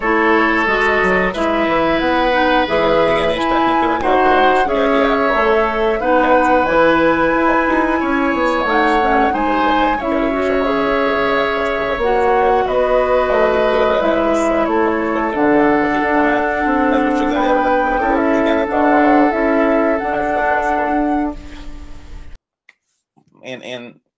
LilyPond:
<<
  \new Staff \with { instrumentName = "flute" } { \time 4/4 \tempo 4 = 90 cis''4 dis''4 e''4 fis''4 | e''4 gis''4 fis''4 e''4~ | e''4 fis''4 gis''2~ | gis''4 fis''4 gis''4 e''4~ |
e''2 fis''4 dis''4~ | dis''4 e''4 cis''4 fis''4~ | fis''2 g''4~ g''16 e''8. | fis''4 e''4 fis''2 | }
  \new Staff \with { instrumentName = "oboe" } { \time 4/4 a'2 b'2~ | b'2 c''4 cis''4~ | cis''4 b'2. | cis''2 c''4 cis''4~ |
cis''2. b'4~ | b'2 a'2~ | a'2 b'4 a'4~ | a'1 | }
  \new Staff \with { instrumentName = "clarinet" } { \time 4/4 e'4 fis'4 e'4. dis'8 | gis'4 e'4 fis'4 gis'4 | a'4 dis'4 e'2~ | e'4 dis'8 cis'8 dis'4 e'8 fis'8 |
gis'2 fis'2~ | fis'4 e'2 d'4~ | d'2. e'4 | d'4 e'4 d'2 | }
  \new Staff \with { instrumentName = "bassoon" } { \time 4/4 a4 gis8 fis8 gis8 e8 b4 | e4 e'4 dis'4 cis'4 | a4 b4 e4 e'8 dis'8 | cis'8 b8 a4 gis4 cis'4~ |
cis'2 ais4 b4 | a4 gis4 a4 d4 | d'4 c'4 b4 cis'4 | d'4 cis'4 d'2 | }
>>